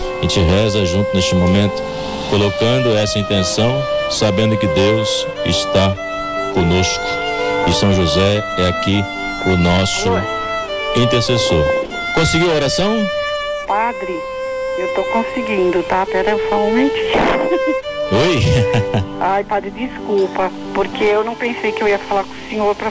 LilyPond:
\new Staff \with { instrumentName = "violin" } { \time 4/4 \tempo 4 = 101 c''1 | d''4 dis''4 d''4 c''4~ | c''4 d''4 e''4 f''4~ | f''4 d''4 e''4 f''4~ |
f''4 e''4 d''4 c''4 | f''4 d''2 c''4~ | c''2. a'4~ | a'4 c''4 d''4 b'4 | }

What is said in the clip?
A gente reza junto neste momento, colocando essa intenção, sabendo que Deus está conosco. E São José é aqui o nosso intercessor. Conseguiu a oração? Padre, eu tô conseguindo, tá? Pera só um momentinho. Oi? Ai, padre, desculpa, porque eu não pensei que eu ia falar com o senhor para